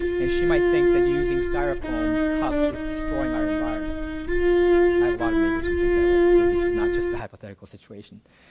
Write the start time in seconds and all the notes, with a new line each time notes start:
0.00 F4
1.83 D#4
2.50 D4
2.73 D#4
4.28 F4
5.19 E4
5.63 F4